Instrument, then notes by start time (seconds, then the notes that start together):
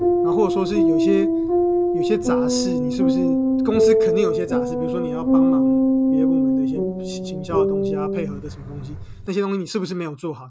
tuba
0.00 F4
0.73 E4
1.48 F4
2.24 B3
2.98 C4
3.73 A3
4.50 B3
5.25 C4
6.75 F#3
7.52 G3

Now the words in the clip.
然后或者说是有些有些杂事，你是不是公司肯定有些杂事？比如说你要帮忙别的部门的一些行行销的东西啊，配合的什么东西，那些东西你是不是没有做好？